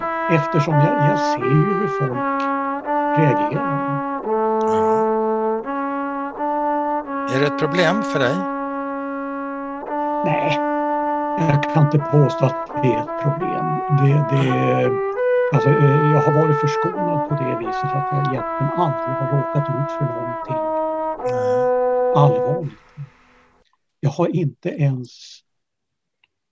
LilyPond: \new Staff \with { instrumentName = "trombone" } { \time 4/4 \tempo 4 = 85 e'4 d'4 g'4 cis'4 | d'4 cis'4 a2 | cis'4 d'4 cis'2~ | cis'2 d'2~ |
d'4 e'4 d'8 e'8 fis'4 | e'8 fis'8 g'8 b'8 a'2 | d'8 e'8 fis'4 e'2~ | e'4 dis'4 b2 | }